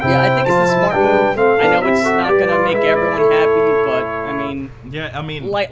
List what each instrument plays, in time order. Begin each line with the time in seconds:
0.00 tuba C3, trombone E4, horn C5, trumpet G5
0.45 tuba F3, trombone F4, trumpet A5
0.68 trombone E4
0.90 tuba G3, trombone D4, horn B4, trumpet G5
1.35 tuba A3, trombone C4, horn A4, trumpet F5
1.61 tuba B3, trombone D4
1.80 tuba C4, trombone E4, horn G4, trumpet E5
2.02 trombone F#4, horn A4
2.23 tuba G3, trombone G4, horn B4, trumpet D5
2.51 trombone F4
2.72 tuba G#3, trombone E4, trumpet E5
2.95 trumpet D5
3.16 tuba A3, horn A4, trumpet C#5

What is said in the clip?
Yeah, I think it's the smart move. I know it's not gonna make everyone happy, but I mean, Yeah, I mean, like